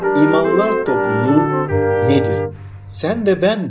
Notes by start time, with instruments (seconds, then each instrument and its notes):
0.00 tuba G3, trombone D4, horn G4, trumpet A#4
0.43 tuba A3, trombone C4, trumpet C5
0.65 horn F#4
0.85 tuba G3, trombone D4, horn G4, trumpet A#4
1.26 tuba D3, horn F#4, trumpet A4
1.50 trombone C4
1.67 tuba G2, trombone A#3, horn D4, trumpet G4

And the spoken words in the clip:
imanlılar topluluğu nedir? Sen ve ben